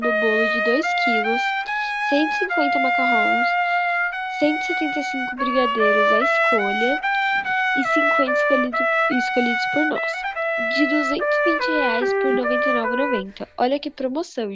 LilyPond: \new Staff \with { instrumentName = "trumpet" } { \time 4/4 \tempo 4 = 145 dis''2 f''4 g''4 | gis''2 f''2~ | f''2 fis''2~ | fis''4 cis''4 d''4 e''4 |
fis''4 g''4 fis''4 e''4 | d''4 e''4 fis''2 | e''8 fis''16 g''16 e''2 d''4 | b'4 g'4 d''4 b'4 | }